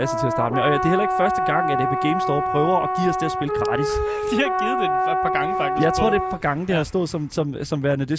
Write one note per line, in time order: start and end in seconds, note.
0.00 0.49 E4
0.52 3.46 F#4
3.46 4.44 G#4
4.44 6.40 F#4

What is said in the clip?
altså til at starte med. Og ja, det er heller ikke første gang, at Epic Games Store prøver at give os det at spille gratis. De har givet det et par gange, faktisk. Jeg tror, det er et par gange, det har stået som, som, som værende det